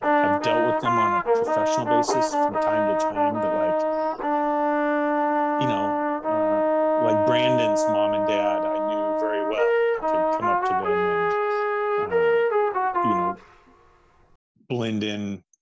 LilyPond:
\new Staff \with { instrumentName = "trombone" } { \time 4/4 \tempo 4 = 144 d'4 dis'4 f'4 ais8 dis'8~ | dis'8 d'8 dis'8 d'8 dis'4. d'8 | dis'2 d'2~ | d'2. dis'4~ |
dis'1~ | dis'2. ais'4 | dis'4 f'8 fis'8 gis'2~ | gis'4 ais'4 gis'8 fis'8 f'4 | }